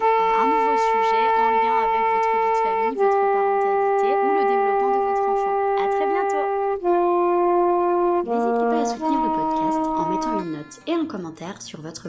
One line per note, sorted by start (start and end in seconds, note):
0.00 2.93 A4
2.93 6.77 G4
6.78 8.23 F4
8.23 8.96 A#3
8.96 10.43 D#4